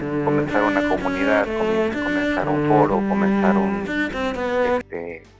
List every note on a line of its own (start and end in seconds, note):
0.00 0.48 D3
0.49 0.97 D4
1.00 1.44 C#4
1.44 1.92 A3
1.93 2.41 D4
2.42 2.89 D3
2.89 3.85 G3
3.86 4.10 D4
4.13 4.34 C4
4.34 4.81 B3